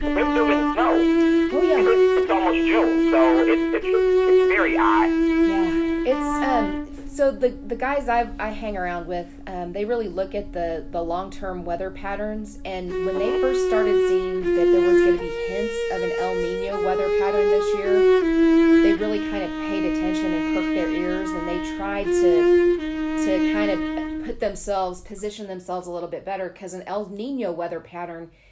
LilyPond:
\new Staff \with { instrumentName = "viola" } { \time 4/4 \tempo 4 = 79 d'4 e'4 fis'4 e'4~ | e'4 fis'4 e'2 | d'4 cis'2.~ | cis'1~ |
cis'4 fis'2 f'4 | ais'2 gis'4. fis'8 | e'4 dis'2.~ | dis'4 f'4 dis'2 | }